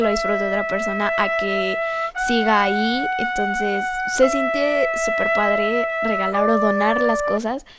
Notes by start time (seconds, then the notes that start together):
0.00 E5
2.14 F#5
4.22 E5
6.33 D5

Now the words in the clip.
lo disfrute otra persona a que siga ahí. Entonces, se siente súper padre regalar o donar las cosas